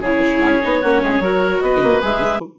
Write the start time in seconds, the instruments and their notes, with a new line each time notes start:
0.00 bassoon C#3, viola E4, oboe G#4, clarinet C#5
0.43 bassoon C#4
0.62 bassoon B3, viola D#4
0.81 bassoon A#3, viola C#4, oboe F#4
1.02 bassoon G#3, oboe G#4
1.19 bassoon F#3, viola F#4, oboe A#4
1.60 bassoon B3, oboe B4, clarinet D#5
1.82 bassoon A#3
2.01 bassoon G#3, viola G#4, clarinet E5